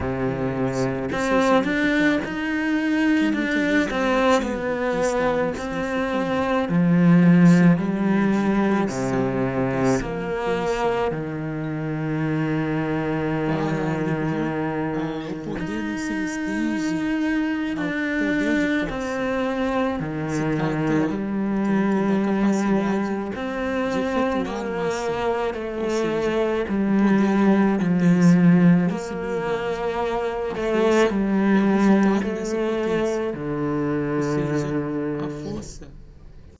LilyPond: \new Staff \with { instrumentName = "cello" } { \time 4/4 \tempo 4 = 54 c4 c'8 d'8 dis'4 d'8 c'8 | b4 c'4 f4 g4 | c4 ais4 dis2~ | dis2 dis'2 |
d'4 c'4 dis4 g4~ | g4 c'4 ais4 a4 | g4 f4 ais4. a8 | g4 a4 d2 | }